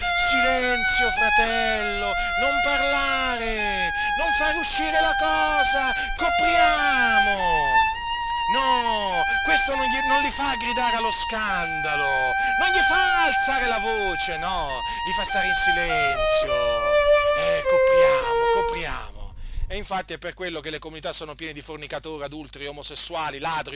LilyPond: \new Staff \with { instrumentName = "violin" } { \time 4/4 \tempo 4 = 102 f''4 fis''4 gis''8 fis''8 f''4~ | f''2 gis''2 | g''2~ g''8 f''4 g''8~ | g''8 a''4 ais''2 g''8~ |
g''8 a''4 ais''2 g''8~ | g''1~ | g''4 ais''4 g''4 f''8 dis''8 | d''2 c''4 ais'4 | }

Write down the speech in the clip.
Silenzio, fratello, non parlare, non fare uscire la cosa, copriamo. No, questo non, gli, non, li fa gridare allo scandalo, non gli fa alzare la voce, no, li fa stare in silenzio. Eh, copriamo, copriamo. E infatti è per quello che le comunità sono piene di fornicatori, adulteri, omosessuali, ladri,